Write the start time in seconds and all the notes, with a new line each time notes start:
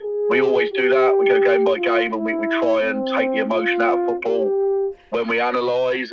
0.00 G#4
0.70 G4
1.75 F4
2.09 E4
2.80 C4
3.50 F4
4.24 G4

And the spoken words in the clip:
we always do that. We go game by game and we, we try and take the emotion out of football when we analyse.